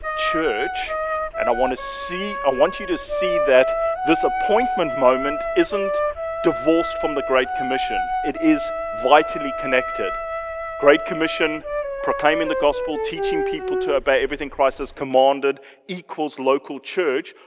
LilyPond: \new Staff \with { instrumentName = "flute" } { \time 4/4 \tempo 4 = 137 dis''4 fis''4 dis''4 e''8 fis''8 | cis''2. d''4 | e''4 fis''2 e''4~ | e''4 d''4 e''2~ |
e''4 fis''2 e''4~ | e''1~ | e''2~ e''8 d''8 cis''4 | d''8 c''8 b'8 a'8 g'4 fis'4 | }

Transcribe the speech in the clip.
church. And I want to see I want you to see that this appointment moment isn't divorced from the Great Commission. It is vitally connected. Great Commission proclaiming the gospel, teaching people to obey everything Christ has commanded equals local church.